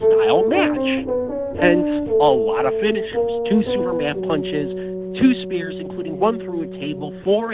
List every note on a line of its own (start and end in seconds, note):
0.00 0.52 A3
0.53 0.75 D4
0.75 1.01 C4
1.07 1.28 B3
1.28 1.54 C#4
1.58 2.07 D4
2.07 3.10 A3
3.13 3.65 A#3
3.66 4.13 B3
4.13 7.23 F#3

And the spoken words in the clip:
style match. Hence, a lot of finishers. Two Superman punches, two spears, including one through a table, four